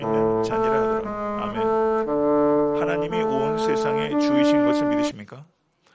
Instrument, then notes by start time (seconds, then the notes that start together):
bassoon
0.01 A2
0.49 A3
1.03 G#3
1.53 A3
2.05 D3
3.09 A3
4.09 D4